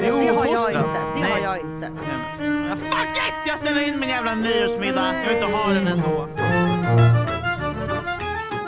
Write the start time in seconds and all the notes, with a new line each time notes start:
0.00 A#3
0.79 D#3
2.02 D#4
2.39 D4
2.81 D#4
3.61 D4
4.00 D#4
4.44 A#3
4.83 C4
5.22 A#3
5.43 G#3
5.62 G3
5.82 F3
5.99 D#3
6.46 F3
6.85 A#2